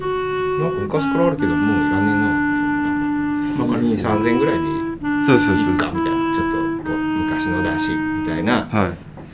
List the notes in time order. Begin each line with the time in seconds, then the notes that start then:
0.00 F#4
0.91 C#4
1.35 D4
4.06 E4
5.01 D4
5.90 E4
6.81 D#4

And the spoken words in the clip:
なんか昔からあるけどもういらねえなっていうなんか2 3 0 0 0ぐらいでいい そうそうそうかみたいなちょっとぽ昔のだしみたいなはい。